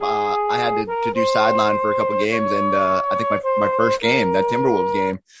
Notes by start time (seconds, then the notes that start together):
0.00 G#4
0.86 A#4
1.14 C5
2.29 C#5
3.42 C5
4.01 A#4